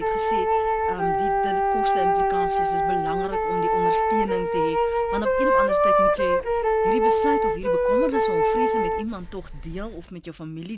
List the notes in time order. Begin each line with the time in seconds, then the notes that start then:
0.00 A4
0.97 G4
3.31 A4
4.27 A#4
5.24 C5
5.68 D5
6.17 C5
6.44 A#4
6.63 A4
7.63 B4
8.12 A4